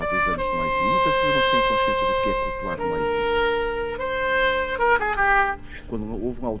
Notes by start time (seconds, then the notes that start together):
0.00 D5
0.37 C5
2.78 A#4
3.98 C5
4.78 A#4
4.99 G#4
5.16 G4